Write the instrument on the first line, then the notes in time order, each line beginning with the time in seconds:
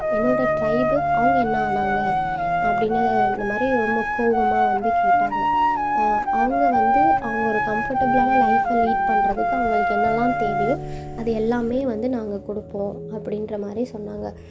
flute
0.00 D#5
0.95 F5
1.43 F#5
2.37 F5
2.88 F#5
3.37 G#5
4.30 F#5
4.80 F5
5.30 A#5
5.76 G#5
6.25 G5
6.49 F5
6.71 G5
7.20 G#5
7.92 G5
8.64 F5
8.86 G5
9.35 F5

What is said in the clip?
என்னோடய ட்ரைபு அவங்க என்ன ஆனாங்க? அப்படின்னு இந்த மாதிரி ரொம்ப கோபமாக வந்து கேட்டாங்க. அவங்க வந்து அவங்க ஒரு கம்ஃபர்டபுளான லைஃப்பை லீட் பண்ணுறதுக்கு அவங்களுக்கு என்னெல்லாம் தேவையோ அது எல்லாமே வந்து நாங்கள் கொடுப்போம் அப்படின்ற மாதிரி சொன்னாங்க.